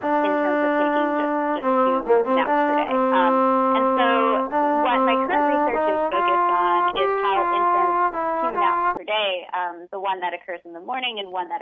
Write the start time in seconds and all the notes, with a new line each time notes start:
0.02 D4
1.61 C4
2.06 A#3
2.24 C4
2.45 D4
2.87 C4
4.50 D4
4.89 C4
5.31 D4
5.74 D#4
6.12 F4
6.96 G4
7.35 F4
8.13 E4
8.54 F4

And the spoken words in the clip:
in terms of taking just just two naps per day. Um, and so, what my current research is focused on is how infants two naps per day, um, the one that occurs in the morning and one that